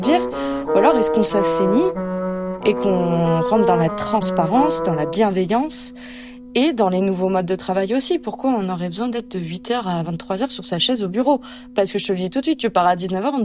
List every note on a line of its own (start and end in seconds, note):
0.01 0.31 B2
0.31 0.63 C#3
0.66 1.28 D#3
1.28 1.93 E3
1.94 2.59 F#3
2.59 3.22 B2
3.22 3.52 B3
3.52 3.84 A#3
3.85 4.18 G#3
4.19 4.52 F#3
4.52 5.15 E3
5.15 13.20 B3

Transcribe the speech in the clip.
dire? Ou alors est-ce qu'on s'assainit et qu'on rentre dans la transparence, dans la bienveillance et dans les nouveaux modes de travail aussi? Pourquoi on aurait besoin d'être de 8h à 23h sur sa chaise au bureau? Parce que je te le dis tout de suite, tu pars à 19h, on te